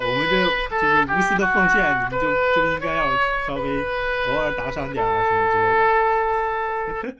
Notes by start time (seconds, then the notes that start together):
0.00 B4
0.70 A4
1.07 G4
1.40 F#4
2.11 B4
2.80 C#5
3.55 B4
4.95 A4